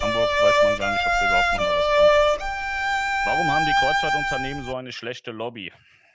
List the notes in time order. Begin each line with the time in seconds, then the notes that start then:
0.00 D5
0.81 F5
1.58 D5
2.39 G5